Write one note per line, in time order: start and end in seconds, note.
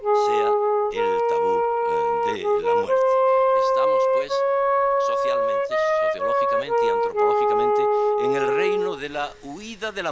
0.00 0.93 G#4
0.93 2.36 A#4
2.38 2.61 G#4
2.61 2.85 A#4
2.86 4.26 C5
4.26 5.68 C#5
5.68 6.16 D#5
6.16 6.64 C#5
6.66 7.12 A#4
7.12 9.03 G#4